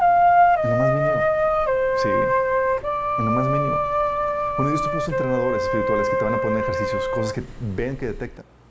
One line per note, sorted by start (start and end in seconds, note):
0.00 0.56 F5
0.56 1.66 D#5
1.66 2.79 C5
2.82 5.08 D5
5.10 7.36 C5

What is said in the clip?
En lo más mínimo. Sí, en lo más mínimo. Bueno, Dios te puso entrenadores espirituales que te van a poner ejercicios, cosas que ven, que detectan.